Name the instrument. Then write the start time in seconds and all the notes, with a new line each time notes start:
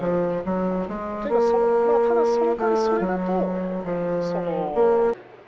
bassoon
0.00 F3
0.44 F#3
0.87 G#3
1.28 A#3
2.58 A3
2.99 F#3
3.84 F3
4.74 A#3